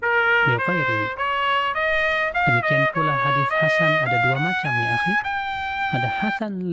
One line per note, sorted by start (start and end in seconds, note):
0.02 0.58 A#4
0.58 1.16 C5
1.17 1.74 C#5
1.74 2.32 D#5
2.34 2.62 F5
2.62 2.91 D#5
2.94 3.50 C#5
3.50 4.05 D#5
4.05 4.35 F5
4.35 4.64 F#5
4.64 5.22 G#5
5.23 6.39 G5